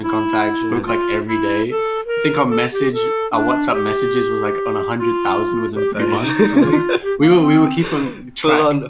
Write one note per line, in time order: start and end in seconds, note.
0.00 0.82 E4
0.83 1.24 F4
1.24 1.66 E4
1.68 2.05 A4
2.05 2.46 A#4
2.48 2.68 A4
2.72 2.92 G4
2.92 3.31 A4
3.31 3.71 D4
3.71 4.94 G4
4.96 5.73 F4
5.73 5.93 G4
5.98 6.18 F4
6.19 6.58 D#4
6.58 6.99 F4
7.02 7.18 G4
7.18 7.38 A#3
7.38 7.80 C4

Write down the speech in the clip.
in contact, spoke Yeah. like every day. I think our message, our WhatsApp messages was like on a hundred thousand within three months. Or something. we were we were keeping full on,